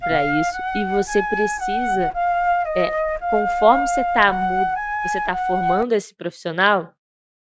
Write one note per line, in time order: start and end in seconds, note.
0.01 0.51 F5
0.51 1.05 F#5
1.06 1.59 G#5
1.59 2.12 F#5
2.13 2.64 F5
2.64 3.17 D#5
3.20 4.26 F5
4.26 4.75 F#5
4.75 5.28 G#5
5.31 5.83 F#5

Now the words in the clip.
para isso e você precisa, é, conforme você está você tá formando esse profissional,